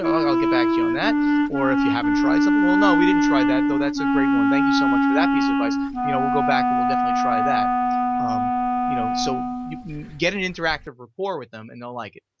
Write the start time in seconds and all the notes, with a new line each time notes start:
0.00 E4
0.99 D4
1.49 C#4
1.99 D4
3.94 C#4
5.92 B3